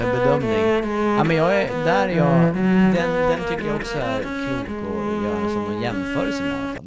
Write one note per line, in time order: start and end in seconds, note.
0.01 0.41 B3
0.41 0.83 A3
0.83 1.25 G#3
1.26 1.68 A#3
1.68 2.10 B3
2.12 2.54 E3
2.54 2.96 F#3
2.96 3.37 B3
3.37 3.58 A#3
3.60 3.81 G#3
3.81 4.01 A#3
4.01 4.22 C4
4.23 4.65 C#4
4.67 5.91 G#3
5.91 6.75 C#4